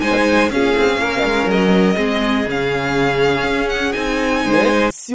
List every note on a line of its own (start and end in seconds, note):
0.00 0.50 G#3
0.00 0.49 D#4
0.00 0.51 C5
0.00 0.49 G#5
0.50 0.74 C#4
0.50 1.95 C#4
0.50 1.01 G#4
0.50 1.49 F5
0.77 0.97 C4
0.97 1.22 A#3
0.97 1.96 A#4
1.24 1.46 G#3
1.46 1.95 F#3
1.46 2.49 D#5
1.95 2.46 G#3
1.95 2.44 C4
1.95 4.41 G#4
2.46 3.43 C#3
2.46 3.93 C#4
2.46 3.69 F5
3.43 3.92 C#4
3.69 3.92 F#5
3.92 4.45 C4
3.92 4.91 D#4
3.92 4.90 G#5
4.45 4.91 G#3
4.45 4.91 C5